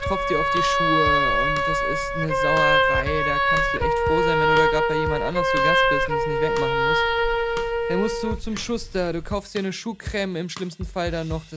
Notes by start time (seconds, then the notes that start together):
0.00 C#5
2.29 C5
3.04 C#5
3.79 A#4
5.34 C5
6.09 A#4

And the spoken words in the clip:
tropft dir auf die Schuhe und das ist eine Sauerei. Da kannst du echt froh sein, wenn du da gerade bei jemand anders zu Gast bist und es nicht wegmachen musst. Dann musst du zum Schuster, du kaufst dir eine Schuhcreme im schlimmsten Fall dann noch,